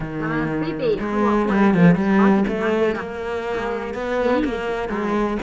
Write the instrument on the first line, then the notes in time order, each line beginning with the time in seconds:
cello
0.00 D#3
1.00 G#3
1.49 G3
1.73 F3
1.95 G3
2.48 A3
2.95 A#3
3.93 B3
4.44 A#3
4.88 G#3